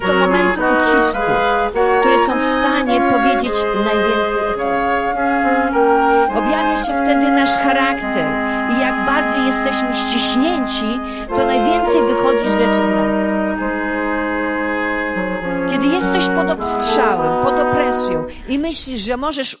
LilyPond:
<<
  \new Staff \with { instrumentName = "flute" } { \time 4/4 \tempo 4 = 105 cis''4 dis''4 f''4 fis''8 ais''8 | gis''4 f''4 dis''2 | f''2 g''4 gis''4 | f''2 dis''2~ |
dis''2.~ dis''8. f''16~ | f''8. cis''4 dis''2 c''16~ | c''2. cis''4 | ais'4 gis'4 fis'2 | }
  \new Staff \with { instrumentName = "oboe" } { \time 4/4 ais'8 gis'8 fis'4 b'4 cis''4 | dis''4 cis''4 c''2 | cis''4 gis'4 ais'4 c''4 | gis'1~ |
gis'2.~ gis'8. c''16~ | c''8. ais'2. gis'16~ | gis'1 | fis'4 e'4 dis'2 | }
  \new Staff \with { instrumentName = "clarinet" } { \time 4/4 fis'8 f'8 dis'4 gis'4 fis'8 f'8 | dis'4 f'8 fis'8 gis'2~ | gis'4 cis'2 dis'4 | cis'2 c'2~ |
c'2.~ c'8. f'16~ | f'4.~ f'16 dis'2~ dis'16~ | dis'2. cis'4~ | cis'4 b2. | }
  \new Staff \with { instrumentName = "bassoon" } { \time 4/4 fis4 b8 ais8 gis4 ais4 | c'4 cis'4 gis2 | cis4 cis'8 c'8 ais4 gis4 | cis'4 cis4 gis2~ |
gis2.~ gis8. a16~ | a8. ais4 g2 gis16~ | gis2~ gis8 fis8 f4 | fis4 gis8 a8 b2 | }
>>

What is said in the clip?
to momenty ucisku, które są w stanie powiedzieć najwięcej o Tobie. Objawia się wtedy nasz charakter i jak bardziej jesteśmy ściśnięci, to najwięcej wychodzi rzeczy z nas. Kiedy jesteś pod obstrzałem, pod opresją i myślisz, że możesz